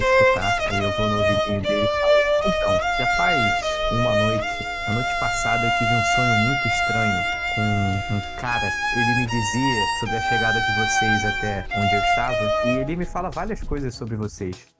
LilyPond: \new Staff \with { instrumentName = "violin" } { \time 4/4 \tempo 4 = 149 c''4 f''8 dis''16 f''16 dis''2 | d''2 dis''4 f''4~ | f''4 dis''2 f''4~ | f''1~ |
f''1~ | f''4 gis''2 ais''4~ | ais''4 g''2.~ | g''4 f''4. dis''4. | }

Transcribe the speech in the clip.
escutar. Aí eu vou no ouvidinho dele e falo: Então, já faz uma noite. Na noite passada eu tive um sonho muito estranho com um cara. Ele me dizia sobre a chegada de vocês até onde eu estava. E ele me fala várias coisas sobre vocês.